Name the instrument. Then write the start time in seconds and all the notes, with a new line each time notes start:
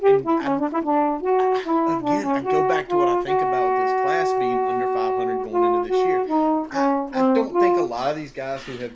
saxophone
0.00 G4
0.22 E4
0.41 C#4
0.59 D4
0.72 E4
0.82 D4
1.21 F#4
1.62 E4
2.01 D4
2.21 C#4
2.42 F#4
2.86 F4
3.24 F#4
5.48 F4
5.86 F#4
6.26 D#4
6.69 C#4
7.11 C4
7.50 F4